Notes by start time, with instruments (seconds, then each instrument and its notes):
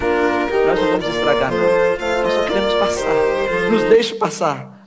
0.00 bassoon A#3, cello D4, horn F4, violin A#4
0.49 bassoon D#3, cello D#4, horn G4
0.74 horn A4, violin C5
1.00 bassoon A#2, cello F4, horn A#4, violin D5
1.47 bassoon F3, horn A4, violin C5
1.99 bassoon A3, horn C5, violin F5
2.24 violin D#5
2.48 bassoon A#3, horn A#4, violin D5
2.95 bassoon D#3, cello G4, violin C5
3.47 bassoon F3, cello F4, horn A4
3.70 cello D#4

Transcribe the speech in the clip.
Nós não vamos estragar nada. Nós só queremos passar. Nos deixe passar.